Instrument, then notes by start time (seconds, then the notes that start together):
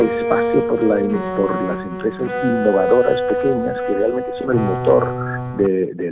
double bass
0.00 A#3
1.12 F#3
2.25 B3
4.52 B2